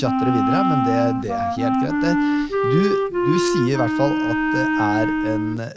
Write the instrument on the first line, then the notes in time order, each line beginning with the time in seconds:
clarinet
0.00 C4
1.26 A#3
1.55 C4
1.86 D4
2.49 G4
3.11 F4
3.70 D#4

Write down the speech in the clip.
tjatre videre. Men det, det er helt greit. Det. Du, du, sier i hvert fall at det er en